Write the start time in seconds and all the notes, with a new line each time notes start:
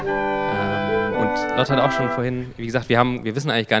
0.00 G3 D4 G5
0.07 B4
0.56 E4
0.86 A3
1.12 B3 D4 F#5
1.40 A4
1.68 C4 E4 G4 E5
1.95 B3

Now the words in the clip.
Ähm, und Lotte hat auch schon vorhin, wie gesagt, wir, haben, wir wissen eigentlich gar